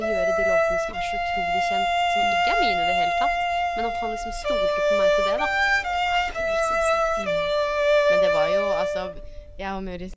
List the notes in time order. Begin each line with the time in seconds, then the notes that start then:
0.00 E5
0.92 F5
4.44 D5
5.38 G5
5.84 F5
6.34 E5
7.25 D5